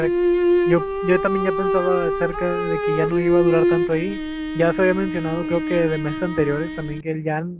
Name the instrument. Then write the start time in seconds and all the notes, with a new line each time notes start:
viola
0.00 F4
0.77 G4
2.32 G#4
3.11 F4
3.91 D#4